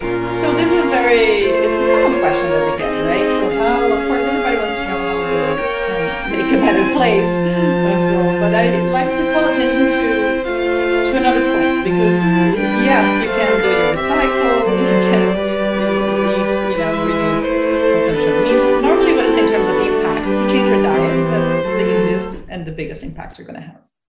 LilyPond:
<<
  \new Staff \with { instrumentName = "violin" } { \time 4/4 \tempo 4 = 86 ais'2 c''4 cis''4 | dis''4 f''2. | g''4. gis''8 a''2~ | a''4 g''2 f''4 |
g''4 a''4 g''4 f''4 | e''4 d''2. | e''4 c''4 b'4 a'4~ | a'4 b'4 c''2 | }
  \new Staff \with { instrumentName = "violin" } { \time 4/4 f'2 c''4. ais'8 | gis'2. cis''4~ | cis''4 c''2.~ | c''1~ |
c''2 b'4 c''8 d''8 | e''8 c''4. b'2~ | b'4. a'4 g'4 fis'16 e'16 | fis'4 g'2 a'4 | }
  \new Staff \with { instrumentName = "viola" } { \time 4/4 cis'2 f'2 | dis'4 cis'2 gis'4 | ais'4 e'4 f'2~ | f'4 e'2 f'4 |
e'4 f'8 e'8 d'4 a'4 | g'4 a'4 g'2 | e'2 d'4 e'4 | d'2 c'8 b8 a4 | }
  \new Staff \with { instrumentName = "cello" } { \time 4/4 ais,4 ais4 a4 ais4 | c'4 cis'2~ cis'8 c'8 | ais4 c'4 f2~ | f4 c'2 a4 |
c'4 f4 g4 a8 b8 | c'4 fis4 g2 | gis4 a4 b4 c'4 | b8 a8 g4 e4 fis4 | }
>>